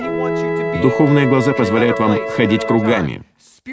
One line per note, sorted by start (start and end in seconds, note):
0.00 0.77 E3
0.00 3.06 E4
0.00 0.78 G#4
0.00 3.04 E5
0.77 3.05 A3
0.77 3.06 C#5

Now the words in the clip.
Духовные глаза позволяют вам ходить кругами.